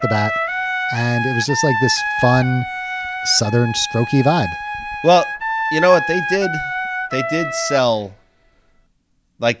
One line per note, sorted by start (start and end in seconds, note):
0.00 0.47 E5
0.47 0.95 F#5
0.95 1.44 G#5
1.48 1.96 A5
1.96 2.42 G#5
2.42 3.40 F#5
3.43 5.39 G#5
5.40 5.88 A5
5.88 6.37 G#5
6.40 7.10 F#5
7.10 7.84 E5